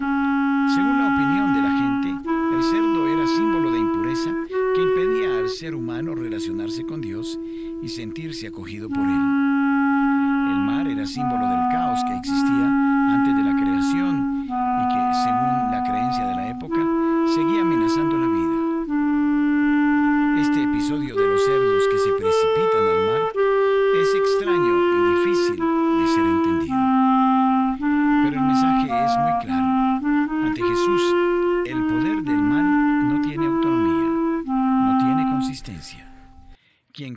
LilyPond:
\new Staff \with { instrumentName = "clarinet" } { \time 4/4 \tempo 4 = 54 cis'2 e'2 | fis'4 e'2. | cis'2 b4 cis'4~ | cis'4 b2 e'4~ |
e'4 d'2 g'4 | a'4 g'4 f'4 e'4 | c'4 d'8 c'8 ais8 c'8 d'16 dis'16 f'8~ | f'8 dis'8 d'4 e'4 c'4 | }